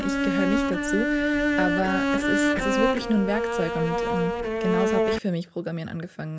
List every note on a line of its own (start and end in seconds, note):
0.00 0.73 C#4
0.73 1.85 D4
1.86 2.21 C#4
2.21 2.58 D4
2.59 2.96 C4
2.98 4.43 A#3
4.43 5.18 A3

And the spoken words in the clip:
Ich gehöre nicht dazu. Aber es ist, es ist wirklich nur ein Werkzeug. Und ähm, genauso habe ich für mich Programmieren angefangen.